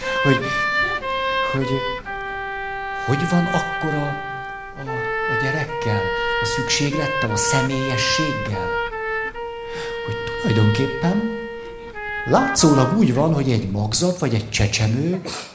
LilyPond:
\new Staff \with { instrumentName = "oboe" } { \time 4/4 \tempo 4 = 148 c''4 d''4. c''4. | b'4 g'2.~ | g'1 | a'2 ais'2~ |
ais'4 c''4 ais'4 c''4~ | c''4 ais'4 a'4 ais'4~ | ais'1~ | ais'4. gis'4 g'8 dis'4 | }